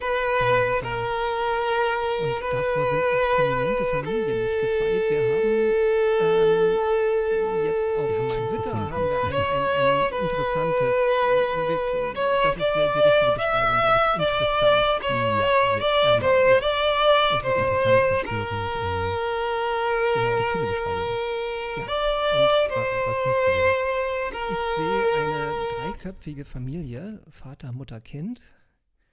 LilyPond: \new Staff \with { instrumentName = "violin" } { \time 4/4 \tempo 4 = 74 b'4 ais'2 b'4~ | b'4 a'2.~ | a'2. b'8 cis''8~ | cis''8 b'2~ b'8 cis''8 d''8~ |
d''8 e''4 d''4 cis''4 d''8 | c''8 d''4 c''4 ais'4.~ | ais'2. d''4 | c''2 ais'2 | }